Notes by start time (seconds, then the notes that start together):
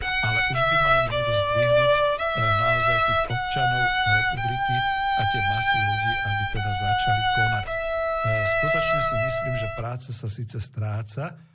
0.01 F#5
0.54 E5
1.10 D5
2.18 E5
3.29 F#5
4.36 G5
6.56 F#5
7.67 E5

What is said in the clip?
ale už by mal niekto zdvihnúť e, naozaj tých občanov republiky a tie masy ľudí, aby teda začali konať. E, skutočne si myslím, že práca sa síce stráca,